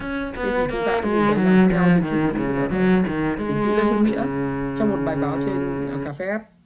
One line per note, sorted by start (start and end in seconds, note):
0.00 0.33 C#4
0.36 0.69 B3
0.69 1.03 A#3
1.03 1.36 G#3
1.36 1.70 F#3
1.71 2.02 F3
2.02 2.35 D#3
2.36 2.70 C#3
2.70 3.03 F#3
3.07 3.37 D#3
3.37 4.04 G#3
4.07 6.08 C#3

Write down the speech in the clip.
Thế thì chúng ta cũng nhìn thấy là theo tiến sĩ uh, tiến sĩ lê xuân nghĩa trong một bài báo trên uh, cà phê